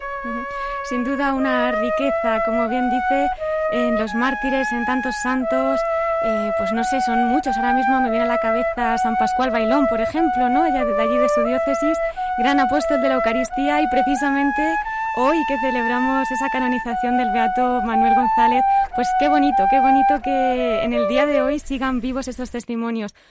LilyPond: \new Staff \with { instrumentName = "flute" } { \time 4/4 \tempo 4 = 89 cis''2 dis''4 e''4 | fis''4 dis''4 gis''2 | e''2 fis''4 g''4 | e''4 fis''4 e''4 fis''4 |
d''4 e''4 fis''4 e''4 | fis''4 gis''4 a''2~ | a''4 fis''4. g''8 a''8 g''8 | fis''4 g''4 fis''8 e''8 d''4 | }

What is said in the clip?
Sin duda una riqueza, como bien dice, en los mártires, en tantos santos, eh, pues no sé, son muchos. Ahora mismo me viene a la cabeza San Pascual Bailón, por ejemplo, ¿no? Ya de allí de su diócesis, gran apóstol de la Eucaristía y precisamente hoy que celebramos esa canonización del Beato Manuel González, pues qué bonito, qué bonito que en el día de hoy sigan vivos esos testimonios.